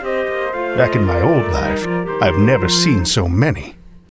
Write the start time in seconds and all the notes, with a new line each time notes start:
0.00 C4 G4 C5 D#5
0.28 A#3
0.53 A3 F4 F5
0.79 D#5
1.03 A#3 A#4 D5
1.30 A3
1.54 G3 D#4 D#5
1.81 F3 F4 D5
2.03 D#3 G4 C5
2.56 F3 F4
2.81 A4
2.95 D#4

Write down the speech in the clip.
Back in my old life, I've never seen so many.